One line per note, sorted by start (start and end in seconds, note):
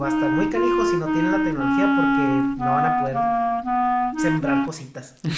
0.00 0.52 D#4
0.52 1.02 F4
1.02 1.54 D#4
1.56 2.57 C#4
2.57 3.08 B3
3.11 3.63 A#3
3.63 4.13 B3
4.13 4.39 D#4
4.41 4.66 C#4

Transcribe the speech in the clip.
va a estar muy canijo si no tienen la tecnología porque no van a poder sembrar cositas.